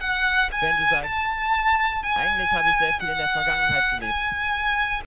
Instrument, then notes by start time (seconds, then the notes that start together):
violin
0.00 F#5
0.52 G#5
1.03 A5
2.02 G#5
3.00 F#5
4.01 G#5